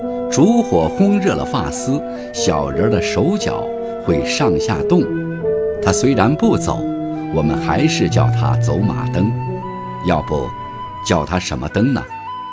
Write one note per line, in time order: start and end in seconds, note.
0.00 2.36 B3
2.36 2.69 A#3
2.71 3.39 G#3
3.39 4.06 A#3
4.06 4.39 B3
4.39 4.73 A3
4.73 5.06 G#3
5.06 5.39 E3
5.41 5.74 A3
5.75 6.08 G#3
6.11 6.41 F#3
6.41 6.74 E3
6.74 7.41 D#3
7.43 8.09 E3
8.09 8.76 A#2
8.79 9.46 B2
9.46 10.13 F#3